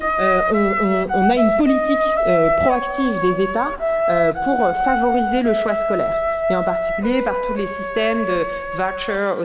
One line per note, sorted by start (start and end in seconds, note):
0.00 0.53 D#5
0.53 1.07 E5
1.07 1.34 F#5
1.35 1.62 E5
1.64 2.15 D#5
2.15 2.69 E5
2.69 3.77 C#5
3.78 4.32 E5
4.34 5.42 F#5
5.43 7.02 E5
7.02 7.56 B4
7.56 9.18 C#5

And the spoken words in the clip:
euh, on, a une politique euh, proactive des États pour favoriser le choix scolaire et en particulier par tous les systèmes de voucher aux